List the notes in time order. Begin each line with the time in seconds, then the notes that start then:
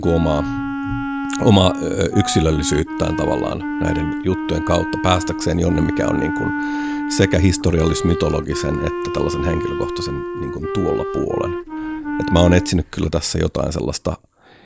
0.00 C#4
2.09 B3
2.47 C#4
2.83 D#4
3.57 D4
4.26 D#4
5.62 D4
7.73 G4
8.49 F4
10.59 G4
11.27 F4
11.66 D#4
12.01 D4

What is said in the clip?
kuin omaa, omaa yksilöllisyyttään tavallaan näiden juttujen kautta päästäkseen jonne, mikä on niin kuin sekä historiallis-mytologisen että tällaisen henkilökohtaisen niin kuin tuolla puolen. Et mä oon etsinyt kyllä tässä jotain sellaista